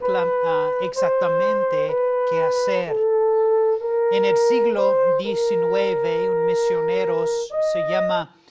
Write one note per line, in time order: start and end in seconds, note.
0.00 0.95 B4
0.95 1.88 C5
1.88 2.83 B4
2.87 3.80 A4
3.80 4.75 A#4
4.75 5.22 C5
5.24 7.50 A#4
7.50 8.22 D#5